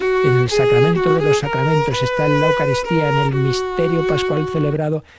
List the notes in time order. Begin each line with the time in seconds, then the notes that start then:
0.00 F#4
0.49 G#4
0.95 F#4
1.19 G#4
1.43 A#4
1.90 B4
2.84 A#4
3.31 F#4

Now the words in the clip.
en el sacramento de los sacramentos, está en la Eucaristía, en el misterio pascual celebrado